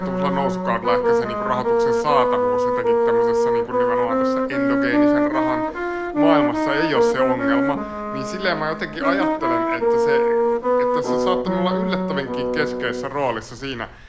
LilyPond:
\new Staff \with { instrumentName = "bassoon" } { \time 4/4 \tempo 4 = 147 fis2 b8 ais8 gis4 | ais4 b2 ais4~ | ais4 b4 c'4 cis'4 | d'4 dis'4 f'4 d'4 |
dis'4 ais8 c'8 cis'4 gis4~ | gis2 cis'8 dis'8 e'4 | ais2 b4 b,4 | fis2 b,2 | }